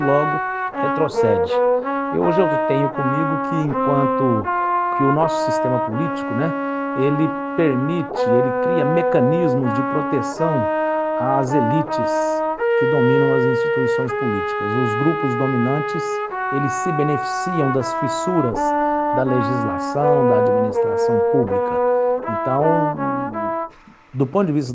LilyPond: \new Staff \with { instrumentName = "trombone" } { \time 4/4 \tempo 4 = 81 fis'4 cis'8 ais8 b8 cis'8 dis'4 | cis'4 c'4 f'4 dis'4 | cis'2. b4~ | b4 cis'4 dis'4. d'8 |
dis'4 ais'2 gis'4~ | gis'2 fis'2 | e'4 d'4 cis'4 b4 | ais4 b4 e'8 d'8 cis'8 e'8 | }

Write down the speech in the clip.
logo retrocede. Eu, hoje eu tenho comigo que enquanto que o nosso sistema político, né, ele permite, ele cria mecanismos de proteção às elites que dominam as instituições políticas. Os grupos dominantes, eles se beneficiam das fissuras da legislação, da administração pública. Então, do ponto de vista